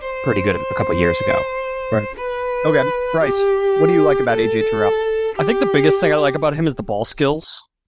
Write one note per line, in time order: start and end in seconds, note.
0.00 2.14 C5
2.17 3.20 B4
3.20 4.27 G4
4.28 5.35 A4
5.35 6.42 G4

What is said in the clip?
pretty good a couple of years ago. Right. Okay, Bryce, what do you like about AJ Terrell? I think the biggest thing I like about him is the ball skills.